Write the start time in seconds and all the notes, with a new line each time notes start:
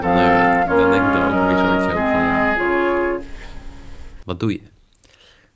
0.00 F3 C4 A4 F5
0.66 A#3 C#4 F4 C#5
0.99 G#3
1.30 F#3 A#4 D#5
1.93 G#3 C4 G#4
2.55 C#3 F4 C#5